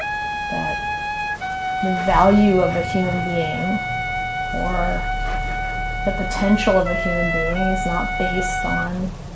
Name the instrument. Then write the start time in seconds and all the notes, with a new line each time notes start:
trumpet
0.00 G#5
1.40 F#5
6.85 E5
7.54 F#5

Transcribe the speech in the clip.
that the value of a human being or the potential of a human being is not based on